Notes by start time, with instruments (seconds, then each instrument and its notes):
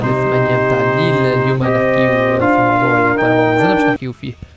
0.00 tuba C3, trombone D#4, horn G4, trumpet C5
1.59 tuba C4, trombone G4, horn C5, trumpet D#5
2.39 tuba D4, trombone F4, trumpet F5
2.79 horn A#4
3.16 trombone D#4, tuba D#4, trumpet G5
3.56 trombone D4
3.77 tuba D4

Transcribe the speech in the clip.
الثمانية متاع الليل اليوم نحكيو في موضوع اللي apparemment مازلنا باش نحكيو فيه